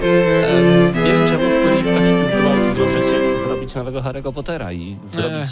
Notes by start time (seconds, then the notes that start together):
0.00 F3 F4 A4 C5
0.25 E3 E4
0.47 F3 F4 D5
0.93 E3 B3 G#4 E5
1.36 A3 C4 E4 C5
1.62 G3
1.81 F3 A4 D5
2.30 G3 B3 G4
2.55 F4
2.73 C3 G3 E4 C5